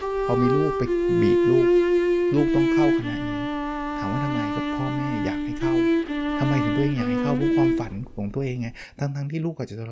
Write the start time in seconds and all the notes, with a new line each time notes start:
0.00 G4
0.86 F4
2.36 E4
3.03 D4
5.60 E4
6.08 D4
6.97 B3
7.40 E4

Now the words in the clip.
พอมีลูกไปบีบลูกลูกต้องเข้าคณะนี้ถามว่าทำไมก็พ่อแม่อยากให้เข้าทำไมถึงตัวเองอยากให้เข้าเพราะความฝันของตัวเองไงทั้งทั้งที่ลูกอาจจะ